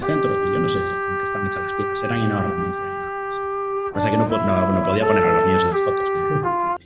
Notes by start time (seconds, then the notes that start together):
0.01 G4
3.94 D4
4.29 E4
5.01 A4
5.72 G4
6.43 F4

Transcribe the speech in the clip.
centro, que yo no sé con qué estaban hechas las piezas, eran enormes, eran enormes. Pasa que no, no, no podía poner a los niños en las fotos, claro.